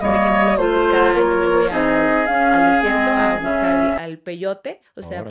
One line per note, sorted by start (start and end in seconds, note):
0.00 0.57 G3
0.00 0.58 A#3
0.00 0.58 C#5
0.00 0.56 D#5
0.56 1.13 A3
0.56 1.69 F4
0.56 1.13 C5
1.13 1.69 A#3
1.13 1.69 A#4
1.13 1.71 C#5
1.69 2.28 C4
1.69 2.26 D#4
1.69 3.96 G#4
1.69 2.26 D#5
2.26 2.82 C#4
2.26 2.81 C#4
2.26 2.83 F5
2.81 3.39 G#3
2.81 3.38 C4
2.81 3.40 D#5
3.40 3.98 C#3
3.40 3.97 C#4
3.40 3.98 E5